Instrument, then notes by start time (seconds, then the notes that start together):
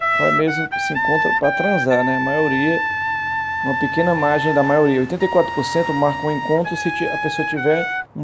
trumpet
0.00 E5
0.46 F#5
0.71 G5
0.94 A5
1.42 G5
1.89 A5
5.19 A#5
6.63 G#5
7.56 F#5